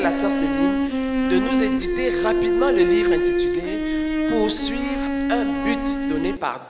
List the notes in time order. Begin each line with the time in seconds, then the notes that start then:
0.00 C#4
0.90 C4
1.81 F4
3.64 D#4
4.57 C#4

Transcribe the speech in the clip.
la sœur Céline de nous éditer rapidement le livre intitulé Poursuivre un but donné par